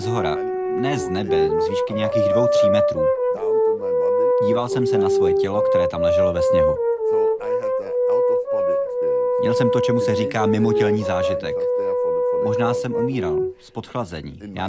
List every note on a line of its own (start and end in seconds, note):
0.00 1.27 F#4
1.27 1.48 G4
1.48 1.67 A4
1.67 1.89 B4
1.90 2.10 C#5
2.10 2.95 D5
2.95 3.16 C5
3.16 3.37 B4
3.38 3.78 A4
3.78 4.63 B4
4.66 5.49 G4
5.49 5.92 C5
5.93 6.34 D5
6.34 6.76 C5
6.76 6.97 A#4
6.97 7.39 A4
7.39 7.60 B4
7.60 7.81 C5
7.85 8.44 B4
8.44 8.86 C#5
8.86 10.34 B4
10.36 10.57 A4
10.57 10.98 G#4
10.98 11.41 C#5
11.42 12.89 B4
12.89 13.11 A#4
13.12 13.54 F#4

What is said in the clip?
zhora, ne z nebe, z výšky nějakých dvou, tří metrů. Díval jsem se na svoje tělo, které tam leželo ve sněhu. Měl jsem to, čemu se říká mimotělní zážitek. Možná jsem umíral z podchlazení, já